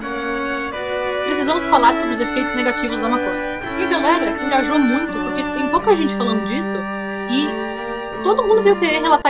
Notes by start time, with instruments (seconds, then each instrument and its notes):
0.00 double bass A#3, cello C#4, trumpet C#5, violin F#5
0.71 double bass B3, cello F#4, trumpet B4, violin D5
1.45 double bass C#4, cello E4, violin E5
1.82 trumpet A4
2.16 cello D4, double bass D4, violin F#5
2.88 double bass B3, trumpet B4, violin G5
3.63 double bass C#4, cello E4, trumpet A4
4.34 double bass D4, cello D4, violin F#5
4.70 violin G5
5.07 double bass F#3, trumpet D5, violin A5
5.80 double bass G3, cello G4, violin A#5
7.41 double bass A3
7.76 double bass A#3
8.14 double bass A3
8.49 double bass G3, cello F4
8.86 double bass A#3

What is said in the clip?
precisamos falar sobre os efeitos negativos da maconha. E a galera engajou muito, porque tem pouca gente falando disso, e todo mundo veio querer relatar